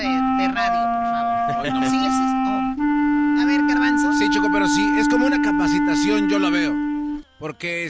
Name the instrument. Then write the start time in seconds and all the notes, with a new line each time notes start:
clarinet
0.00 C4
0.54 A#3
1.66 C4
2.75 D4